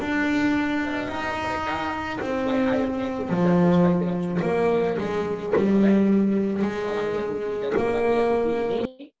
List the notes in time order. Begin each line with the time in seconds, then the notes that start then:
0.00 D4
1.08 D#4
2.20 C4
3.29 F3
4.41 A#3
4.97 G#3
5.56 G3
6.62 G#3
7.77 A#3